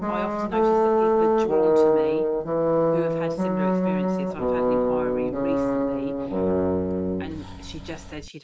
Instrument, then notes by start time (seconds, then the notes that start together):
bassoon
0.00 G#3
0.50 A3
1.47 D#3
2.44 E3
3.36 F#3
4.37 B2
5.31 C#3
6.29 F#2